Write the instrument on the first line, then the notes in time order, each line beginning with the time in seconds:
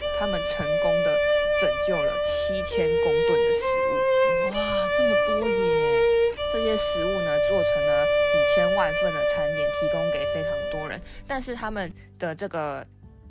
violin
0.00 D5
2.70 A#4
3.60 C5
4.53 D5
5.41 A#4
6.36 D5